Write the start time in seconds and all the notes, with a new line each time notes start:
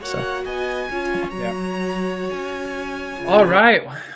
0.00 A#3 F#4 C#5 F#5
0.44 B3 D#5 G#5
0.89 C#4 F4 C#5
1.30 F#3 F#4 A#5
2.29 C#4 G#5
3.17 C#3 F4
3.41 B4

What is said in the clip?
So yeah. All right.